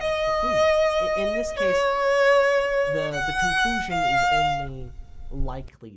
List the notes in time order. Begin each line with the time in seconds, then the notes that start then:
0.00 D#5
1.56 C#5
3.12 F#5
3.90 F5